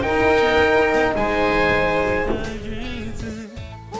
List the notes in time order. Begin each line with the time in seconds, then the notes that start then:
0.00 D#4 A#4 G5
1.15 G#3 C5 G#5